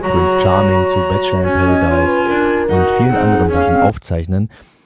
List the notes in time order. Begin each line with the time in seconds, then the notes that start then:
0.00 F#3 F#4 C#5 A#5
1.43 C#4 G#5
1.65 D#5
1.86 F4 C#5
2.05 B4
2.25 D4 A#4
2.67 D#4 F#4 F#5
3.07 C4 D#4 G#4
3.48 C#4 F5
3.70 C4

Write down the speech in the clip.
Prince Charming, zu Bachelor in Paradise und vielen anderen Sachen aufzeichnen,